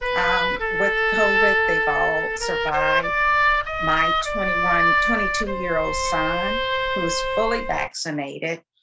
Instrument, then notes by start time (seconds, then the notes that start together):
oboe
0.01 B4
0.59 A4
2.40 A#4
2.73 C5
3.02 D5
3.65 D#5
4.25 D5
5.46 C5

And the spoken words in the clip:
um, with COVID. They've all survived. My 21, 22 year old son, who was fully vaccinated,